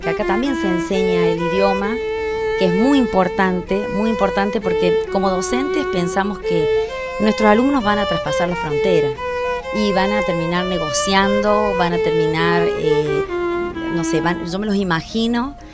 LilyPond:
\new Staff \with { instrumentName = "violin" } { \time 4/4 \tempo 4 = 131 g'8 f'8 e'4 a'4 b'4 | a'1 | b'2 a'4 fis'4~ | fis'2 a'4 c''4~ |
c''4 d''4 c''8 ais'8 a'4 | b'4 c''2 d''4~ | d''8 c''8 b'4 a'4 gis'4 | a'8 g'8 f'4 e'2 | }